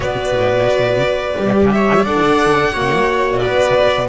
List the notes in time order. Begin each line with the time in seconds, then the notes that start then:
0.00 B3 F#4 B4 D5
1.36 G3 G4
1.71 C#5 E5
2.03 D4 A4 D5 F#5
2.72 A#3 F#4 C#5
3.38 B3 B4 D5